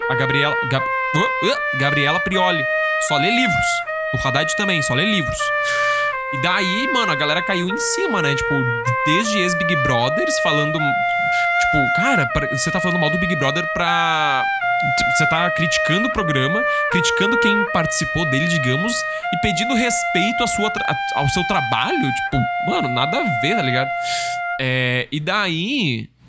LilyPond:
\new Staff \with { instrumentName = "trumpet" } { \time 4/4 \tempo 4 = 78 ais'4 c''4 d''4 dis''4 | f''4 dis''2 d''4 | c''2 ais'4. c''8 | d''4 dis''4 f''2 |
dis''2 g''4 f''4 | dis''4 d''4 ais'4 dis''4~ | dis''4 f''2 g''4~ | g''4 f''2. | }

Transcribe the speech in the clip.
a Gabriela. Gab, uh, uh, Gabriela Prioli. Só lê livros. O Haddad também, só lê livros. E daí, mano, a galera caiu em cima, né? Tipo, desde ex-Big Brothers falando. Tipo, cara, você tá falando mal do Big Brother pra. Você tá criticando o programa, criticando quem participou dele, digamos, e pedindo respeito à sua, ao seu trabalho. Tipo, mano, nada a ver, tá ligado? É, e daí,